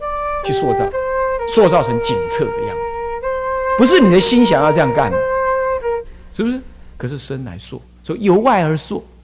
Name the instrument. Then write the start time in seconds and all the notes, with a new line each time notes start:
flute
0.00 D5
0.43 G4
0.92 C5
1.38 A#4
3.21 C5
4.18 A#4
5.10 C5
5.81 A#4